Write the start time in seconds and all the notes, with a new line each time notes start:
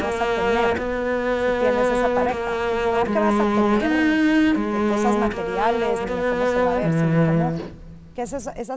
0.00 A#3
0.77 B3
2.30 A#3
3.06 G#3
3.80 D#4
4.55 G#3
5.32 A#3
6.08 B3
6.82 E3